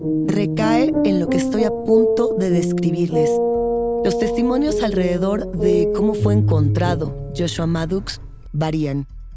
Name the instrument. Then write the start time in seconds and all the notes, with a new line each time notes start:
tuba
0.00 D#3
0.60 D#4
0.93 D4
1.27 C4
1.57 A#3
1.87 A3
2.47 F3
3.12 A#3
4.67 G#3
4.94 F#3
5.58 G#3
6.19 G#2
6.85 C#3